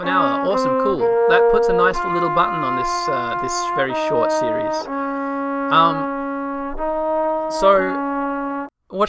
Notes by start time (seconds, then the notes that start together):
0.03 C#4
0.50 C4
0.97 A#3
1.93 F4
3.88 D#4
4.85 C#4
6.77 D#4
7.76 C#4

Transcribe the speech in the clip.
an hour. Awesome, cool. That puts a nice little button on this uh, this very short series. Um, so what